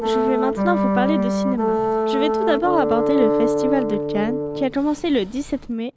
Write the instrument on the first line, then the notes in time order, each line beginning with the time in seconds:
bassoon
0.00 A3
0.55 G3
1.56 A3
2.61 D3